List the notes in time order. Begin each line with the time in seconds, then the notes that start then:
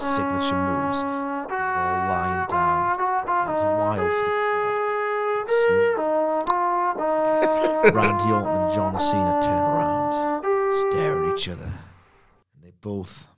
0.00 C#4
1.49 F#4
2.50 F4
2.98 F#4
3.27 F4
3.46 D#4
3.97 G#4
5.47 A#4
5.96 D#4
6.46 F4
6.98 D#4
7.94 F4
8.43 D#4
8.97 D4
10.43 G4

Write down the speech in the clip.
signature moves, and they're all lying down. And there's a while for the clock, and slowly, Randy Orton and John Cena turn around, stare at each other, both